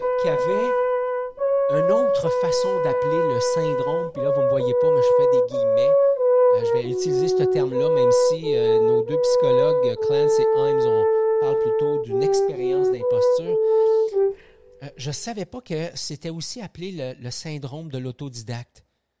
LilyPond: \new Staff \with { instrumentName = "horn" } { \time 4/4 \tempo 4 = 134 b'2. cis''4~ | cis''4 b'2.~ | b'4~ b'16 cis''4 b'4.~ b'16~ | b'16 cis''4. b'4 ais'8 fis'8.~ |
fis'4~ fis'16 b'4. a'4~ a'16~ | a'16 b'2 a'4.~ a'16~ | a'2. g'4 | fis'4 b'4 a'4. g'8 | }